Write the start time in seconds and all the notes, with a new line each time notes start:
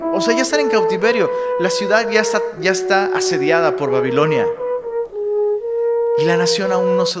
0.00 E4
0.50 A4
1.00 B4
2.01 A#4
2.57 F#4
3.82 G#4
4.05 A#4
4.57 B4
4.82 A#4
5.12 G#4
5.60 A#4
6.61 B4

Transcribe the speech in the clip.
O sea, ya están en cautiverio. La ciudad ya está asediada por Babilonia. Y la nación aún no se